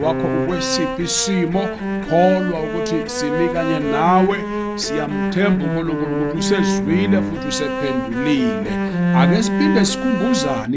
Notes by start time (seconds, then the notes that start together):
0.02 C3
0.49 C4
1.01 A#3
1.53 A3
1.79 G3
2.04 D4
2.55 A3
3.06 B3
3.56 C4
3.81 A3
4.04 F#3
4.32 G#3
4.84 A3
5.09 G3
5.35 F#3
5.60 E3
5.85 D3
6.35 G3
6.85 G2
7.35 C4
8.13 B3
8.36 A3
8.67 G3
8.91 F3
9.40 G3
9.88 C4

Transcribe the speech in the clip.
wakho ukwesiphi isimo kholwa ukuthi simi kanye nawe. Siyamthemba uNkulunkulu ukuthi usezwile futhi usephendulile. Ake siphinde sikhumbuzane